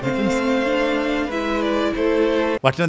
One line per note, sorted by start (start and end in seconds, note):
0.00 1.28 A3
0.00 0.65 C4
0.00 1.26 C5
0.00 1.30 F5
0.65 1.30 D4
1.26 1.92 G#3
1.26 2.58 E4
1.26 1.90 B4
1.26 1.61 E5
1.61 1.93 D5
1.95 2.58 A3
1.95 2.58 A4
1.95 2.58 C5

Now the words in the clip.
නැති නිසා. වටින